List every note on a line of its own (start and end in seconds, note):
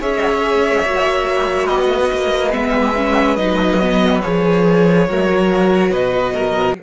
0.00 0.85 C#4
0.00 0.85 G#4
0.00 1.69 C#5
0.00 1.66 E5
0.85 1.68 A#3
0.85 2.51 F#4
1.66 2.11 B3
1.66 5.07 B4
1.66 2.51 D#5
2.12 2.53 A#3
2.51 3.36 G#3
2.51 2.93 B3
2.51 3.36 E5
2.95 3.37 C#4
3.36 4.21 F#3
3.36 3.80 D#4
3.36 4.20 D#5
3.81 4.22 B3
4.21 5.07 F3
4.21 5.07 G#4
4.21 5.90 C#5
5.07 5.90 F#3
5.07 6.74 F#4
5.07 5.90 A#4
5.90 6.74 B2
5.90 6.33 B4
5.90 6.74 D#5
6.33 6.74 A#4